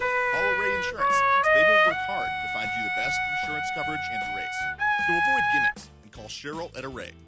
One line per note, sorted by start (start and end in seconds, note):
0.00 0.95 B4
0.98 1.43 C#5
1.43 1.90 D#5
1.90 4.76 F#5
4.77 5.73 G#5